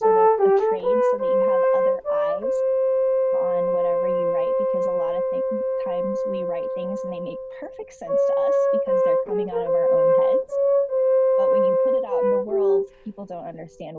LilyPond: \new Staff \with { instrumentName = "horn" } { \time 4/4 \tempo 4 = 149 a'4 g'8 a'8 b'4 c''4~ | c''4 d''4 c''2~ | c''1~ | c''1~ |
c''1 | cis''2 c''4 gis'8 ais'8 | c''2 cis''4 c''4~ | c''2 b'4 g'4 | }